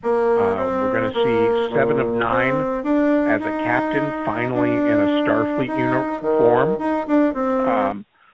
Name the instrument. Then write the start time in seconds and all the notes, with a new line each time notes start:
bassoon
0.03 A#3
0.56 C4
1.13 A#3
1.69 A#2
2.29 C4
2.83 D4
3.39 D#4
4.53 D4
5.67 D#4
6.21 D#3
6.78 D#4
7.07 D4
7.34 C4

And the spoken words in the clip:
Uh, we're going to see seven of nine as a captain, finally in a Starfleet uniform. Um,